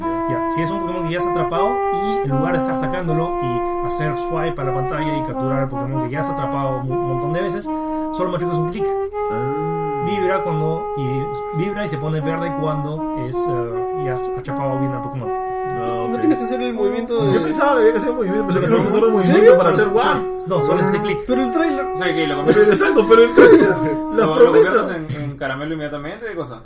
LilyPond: \new Staff \with { instrumentName = "saxophone" } { \time 4/4 \tempo 4 = 79 e'4. f'8 g'4 c'4 | f'2 fis'8 dis'8 c'8 cis'16 dis'16 | cis'4 f'4 dis'4 f'8 g'8 | gis'1 |
cis'4 dis'8 f'8 fis'4 cis'4 | fis'2 b8 cis'8 dis'4 | cis'8 b8 fis'2 gis'4 | fis'2 e'4 dis'4 | }